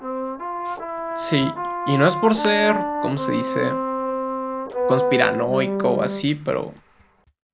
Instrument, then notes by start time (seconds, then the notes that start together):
trombone
0.00 C4
0.39 F4
0.79 E4
1.55 F4
2.36 D4
3.14 C4
4.71 B3
5.46 G3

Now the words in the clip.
Sí. Y no es por ser, ¿cómo se dice? Conspiranoico o así, pero